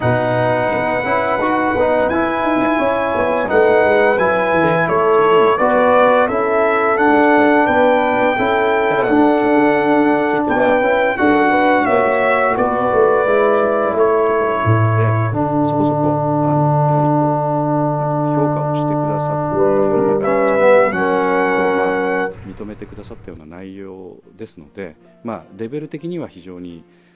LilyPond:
<<
  \new Staff \with { instrumentName = "trumpet" } { \time 4/4 \tempo 4 = 86 fis''2. gis''4~ | gis''4 fis''4 gis''4 cis''4 | d''4 e''4 fis''4 g''4~ | g''4 fis''2 g''4 |
fis''4 e''4 d''2 | cis''2 fis''2~ | fis''1~ | fis''4 e''4 fis''2 | }
  \new Staff \with { instrumentName = "horn" } { \time 4/4 b'1 | cis''4 b'2 a'4 | b'4 a'2 b'4 | a'2. b'4 |
a'8 b'8 cis''4 b'2 | a'1~ | a'1 | b'8 ais'8 b'4 ais'2 | }
  \new Staff \with { instrumentName = "trombone" } { \time 4/4 dis'4. e'8 fis'8 dis'8 e'4~ | e'4 dis'4 e'2 | fis'4 e'4 d'2 | e'4 d'2~ d'8 e'8 |
fis'2. e'4~ | e'2 d'2~ | d'1~ | d'4 cis'8 b8 cis'2 | }
  \new Staff \with { instrumentName = "tuba" } { \time 4/4 b,4 b8 cis'8 dis'8 b8 e'8 dis'8 | cis'8 b8 a8 gis8 fis8 e8 a4 | b4 cis'4 d'4 b4 | cis'4 d'2 b8 cis'8 |
d'4 ais4 b8 a8 gis4 | a4 a,4 d2~ | d1 | g2 fis2 | }
>>